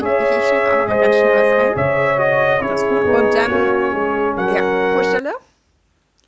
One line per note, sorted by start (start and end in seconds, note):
0.00 0.87 C#4
0.00 2.17 G#4
0.00 0.88 C#5
0.00 0.87 E5
0.87 1.74 G#3
0.87 1.75 C5
0.87 1.74 D#5
1.75 2.61 C#3
1.75 2.62 C#5
1.75 2.18 E5
2.17 2.60 F#4
2.17 2.61 D#5
2.60 3.04 C#4
2.60 3.03 E4
2.60 3.48 G#4
2.60 4.35 C#5
3.03 3.48 B3
3.03 3.47 D#4
3.47 3.93 A#3
3.47 5.19 C#4
3.47 3.91 F#4
3.91 4.36 G#3
3.91 4.35 G#4
4.36 5.19 F#3
4.36 5.19 A#4
4.36 5.19 F#5